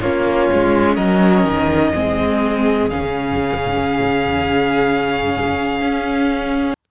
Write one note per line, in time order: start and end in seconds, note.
0.00 0.49 A#3
0.00 1.93 C#4
0.00 0.95 F4
0.00 0.95 C#5
0.52 0.97 G#3
0.95 1.43 F#3
0.95 1.92 A#4
0.95 2.89 D#5
1.43 1.92 D#3
1.93 2.91 G#3
1.93 2.90 C4
1.93 6.74 G#4
2.89 5.80 C#3
2.89 6.74 C#4
2.89 6.74 F5
5.80 6.74 C#4